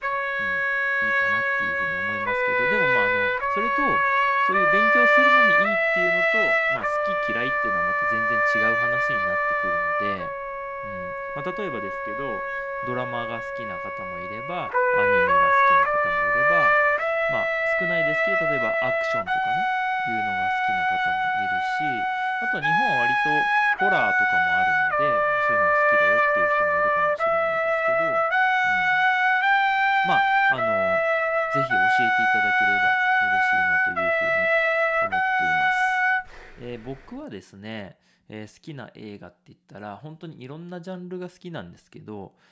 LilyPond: \new Staff \with { instrumentName = "trumpet" } { \time 4/4 \tempo 4 = 53 cis''2 b'4 cis''4 | d''4 e''4 d''2~ | d''4 cis''2.~ | cis''4 b'8 cis''8 d''4 e''4~ |
e''4 fis''2. | gis''4 fis''4 d''2 | e''4 fis''4 g''4 e''4 | fis''2 e''4 fis''4 | }